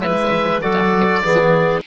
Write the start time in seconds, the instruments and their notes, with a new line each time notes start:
0.00 cello G#3, trombone E4, clarinet B4, oboe E5
0.61 cello F#3, trombone F#4, clarinet A4, oboe D5
1.22 cello E3, trombone B3, clarinet G#4